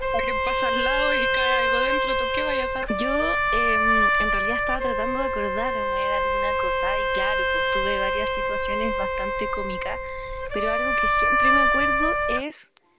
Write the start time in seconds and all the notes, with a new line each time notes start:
0.00 C5
2.87 D5
4.79 C5
10.49 D5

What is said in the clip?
que pasa al lado y cae algo dentro, ¿tú qué vayas a Yo em, en realidad estaba tratando de acordarme de alguna cosa y claro, pues tuve varias situaciones bastante cómicas, pero algo que siempre me acuerdo es